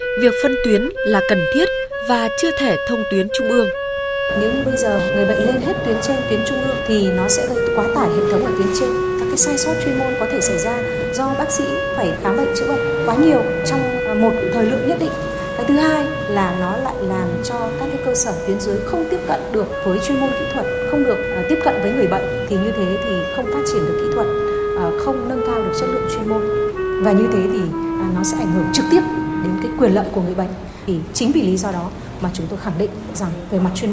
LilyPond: \new Staff \with { instrumentName = "clarinet" } { \time 4/4 \tempo 4 = 64 b'4 c''4 cis''4. c''8 | cis''4 c''4 cis''4. b'8 | ais'8 gis'8 fis'4 b'2 | cis''4 ais'4 b'2 |
cis''2 b'2~ | b'4 cis''4 b'2 | cis''4 gis'2 a'4 | gis'8 fis'4 e'8 dis'2 | }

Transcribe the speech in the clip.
việc phân tuyến là cần thiết và chưa thể thông tuyến trung ương. Nếu như bây giờ người bệnh lên hết tuyến trên, tuyến trung ương thì nó sẽ gây quá tải hệ thống ở tuyến trên. Các cái sai sót chuyên môn có thể xảy ra do bác sĩ phải khám bệnh chữa bệnh quá nhiều trong à, một thời lượng nhất định. Cái thứ hai là nó lại làm cho các cái cơ sở tuyến dưới không tiếp cận được với chuyên môn kỹ thuật, không được uh, tiếp cận với người bệnh thì như thế thì không phát triển được kỹ thuật, uh, không nâng cao được chất lượng chuyên môn. Và như thế thì uh, nó sẽ ảnh hưởng trực tiếp đến cái quyền lợi của người bệnh. Thì chính vì lý do đó mà chúng tôi khẳng định rằng về mặt chuyên